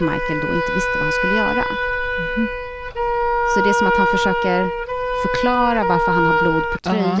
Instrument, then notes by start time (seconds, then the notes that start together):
oboe
0.00 B4
2.95 A#4
4.87 B4
5.80 A#4